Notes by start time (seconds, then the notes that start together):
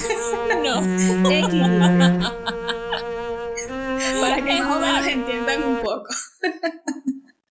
0.00 A#3
0.73 F#3
1.46 F3
2.23 A#3
3.68 C4
4.38 C#4
5.12 A#3